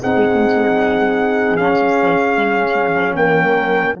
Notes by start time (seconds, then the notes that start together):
0.00 C4 D#4 G#4 F#5
1.56 C#4 F5
3.14 A#3 A#4 G5